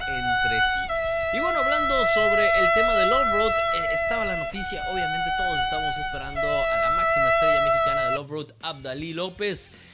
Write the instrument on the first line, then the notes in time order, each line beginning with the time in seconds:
violin
0.00 F#5
0.88 E5
4.54 F#5
6.35 E5